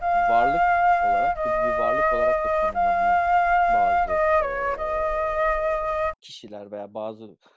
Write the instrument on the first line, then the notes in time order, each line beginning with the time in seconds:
flute
0.00 F5
1.35 D#5
2.73 F5
4.08 D#5
4.41 C#5
4.77 D#5